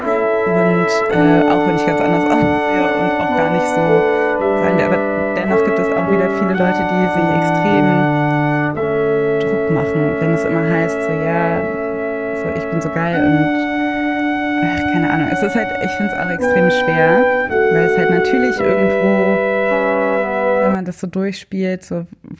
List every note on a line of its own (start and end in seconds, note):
0.00 1.12 C#4
0.00 1.09 E4
0.00 3.28 A4
0.00 1.10 E5
1.10 5.47 D4
1.10 2.77 D4
1.10 4.38 F#5
2.77 3.28 C#4
3.28 3.82 B3
3.28 5.46 B4
3.86 4.39 A3
4.39 5.48 G3
4.39 6.53 E5
5.46 6.03 A3
5.46 6.58 C#4
5.46 16.37 A4
6.06 6.59 G3
6.53 7.13 F#3
6.53 8.76 D4
6.53 8.72 F#5
7.13 7.68 E3
7.69 8.74 D3
8.74 13.11 A3
8.74 13.10 C#4
8.74 13.12 E5
13.10 19.65 D4
13.10 15.29 D4
13.10 16.39 F#5
15.29 16.38 C#4
16.37 17.48 B3
16.37 17.47 B4
16.37 17.49 G5
17.48 18.55 A3
17.48 18.57 F#4
17.48 18.58 F#5
18.55 20.73 G3
18.55 20.75 B4
18.55 20.75 E5
19.69 20.19 C#4
20.19 20.74 B3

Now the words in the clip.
Ja. Und äh, auch wenn ich ganz anders aussehe und auch gar nicht so sein wir. Aber dennoch gibt es auch wieder viele Leute, die sich extrem Druck machen, wenn es immer heißt, so ja, so ich bin so geil und ach, keine Ahnung. Es ist halt, ich finde es auch extrem schwer, weil es halt natürlich irgendwo, wenn man das so durchspielt, so